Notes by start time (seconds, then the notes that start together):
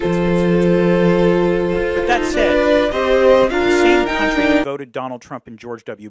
0.00 F3 F4 A4 C5
1.75 F4
2.06 D#4
2.32 D4 B4 D5
2.91 C4 G4 C5 D#5
3.49 D4 F4 A#4 F5
4.06 D#4 G5
4.35 D4